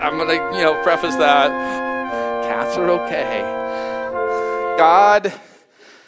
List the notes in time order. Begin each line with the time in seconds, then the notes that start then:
0.00 C#4 F4 A#4 F5
0.52 G5
1.02 C4 C5 G#5
2.04 A#3 D5 G5
3.08 E4 C5
4.11 A3 F4 F5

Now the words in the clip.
I'm going to, you know, preface that. Cats are okay. God